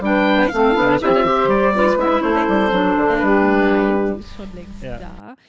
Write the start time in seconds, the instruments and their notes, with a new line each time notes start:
0.00 bassoon G3, clarinet D4, saxophone B4, oboe G5
0.48 bassoon A3, clarinet C4, saxophone A4, oboe F5
0.74 bassoon B3, clarinet D4
1.00 bassoon C4, clarinet E4, saxophone G4, oboe E5
1.15 clarinet F4
1.25 clarinet G4, saxophone C5
1.47 bassoon G3, oboe D5
1.74 clarinet F4, saxophone B4
1.95 bassoon G#3, clarinet E4, oboe E5
2.21 bassoon A3, saxophone A4, oboe C5
2.48 bassoon G3
2.71 bassoon F#3, clarinet D4
2.96 bassoon D3
3.18 bassoon G3, saxophone G4, oboe B4